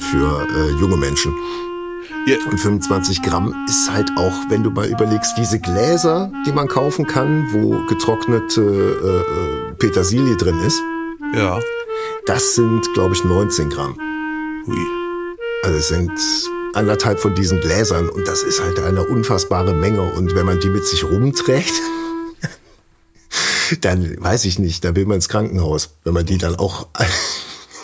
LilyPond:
\new Staff \with { instrumentName = "clarinet" } { \time 4/4 \tempo 4 = 86 cis'8 dis'8 f'2 dis'4 | cis'8 c'8 cis'2 ais4 | b4 cis'8 fis'8 dis'4 e'4~ | e'8 g'8 a'4 g'8 f'8 e'4 |
d'8 ais'8 a'8 g'8 f'2 | dis'4 f'4 ais'4 dis'8 f'8 | g'8 a'8 ais'8 gis'8 g'2 | a'4 g'4. f'8 e'4 | }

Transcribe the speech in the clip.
für äh, junge Menschen. Ja. Und 25 Gramm ist halt auch, wenn du mal überlegst, diese Gläser, die man kaufen kann, wo getrocknete äh, äh Petersilie drin ist. Ja. Das sind, glaube ich, 19 Gramm. Hui. Also es sind anderthalb von diesen Gläsern und das ist halt eine unfassbare Menge. Und wenn man die mit sich rumträgt, dann weiß ich nicht, da will man ins Krankenhaus, wenn man die dann auch